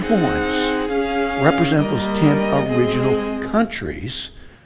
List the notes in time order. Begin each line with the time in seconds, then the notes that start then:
0.00 C4 D#4 G#4 F#5
0.88 C#4 F5
1.76 G3 A#3 A#4 D#5
2.67 G#3 C4 G#4